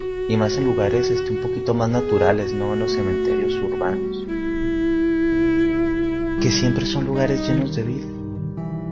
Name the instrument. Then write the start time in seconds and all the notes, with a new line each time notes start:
viola
0.00 F#4
1.91 G#4
2.39 F#4
4.27 E4
7.14 D#4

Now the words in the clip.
y más en lugares este, un poquito más naturales, no en los cementerios urbanos, que siempre son lugares llenos de vida.